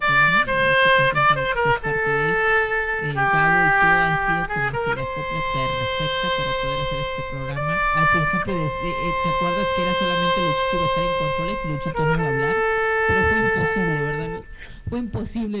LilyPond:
\new Staff \with { instrumentName = "oboe" } { \time 4/4 \tempo 4 = 133 d''4 c''4. d''8 c''8 ais'8 | a'2. g'4~ | g'2 gis'8 ais'8 c''4~ | c''1~ |
c''8. d''2 c''4~ c''16~ | c''1~ | c''2~ c''8 ais'8 a'4~ | a'1 | }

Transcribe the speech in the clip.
programa, y bueno, yo estoy contenta de que seas parte de él. Eh, Gabo y tú han sido como que la copla perfecta para poder hacer este programa. Al principio, desde, eh, ¿te acuerdas que era solamente Luchito iba a estar en controles y Luchito no iba a hablar? Pero fue imposible, ¿verdad? Fue imposible,